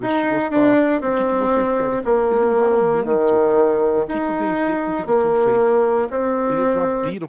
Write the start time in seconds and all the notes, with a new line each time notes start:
0.02 D#4
0.50 D4
1.01 C4
2.05 A#3
3.04 D#3
4.08 D#4
5.06 A#3
6.10 C4